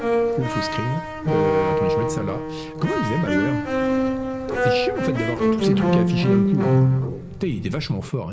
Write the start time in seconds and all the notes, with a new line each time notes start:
0.00 A#3
0.41 D#4
1.25 D#3
2.84 D#4
3.26 D4
3.65 C4
4.54 B3
4.96 C4
5.15 E4
5.39 A3
5.59 G3
5.80 F3
6.22 G3
6.61 C3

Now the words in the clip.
full full screen. Euh, attendez, je vais mettre ça là. Comment ils aiment Malware? C'est chiant en fait d'avoir tous ces trucs à afficher d'un coup là. Il était vachement fort.